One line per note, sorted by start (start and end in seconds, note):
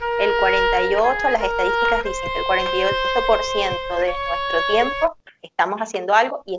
0.00 1.01 A#4
1.02 1.36 G#4
1.39 2.03 A#4
2.03 4.06 C5
4.06 5.07 C#5